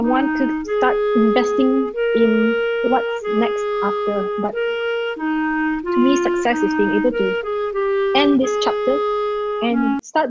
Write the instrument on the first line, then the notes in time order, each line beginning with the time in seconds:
clarinet
0.00 D#4
0.65 G#4
1.93 A#4
3.21 G#4
4.52 A#4
5.16 D#4
5.82 F4
6.48 D#4
7.11 A#4
7.43 G#4
7.72 G4
8.41 G#4
9.69 C#4